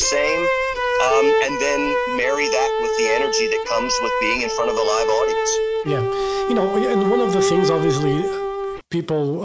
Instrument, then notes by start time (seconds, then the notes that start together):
violin
0.02 C5
0.75 B4
1.08 A4
1.47 B4
2.22 A4
3.65 B4
4.42 A4
5.85 G4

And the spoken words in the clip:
same um, and then marry that with the energy that comes with being in front of a live audience. Yeah, you know, and one of the things, obviously, people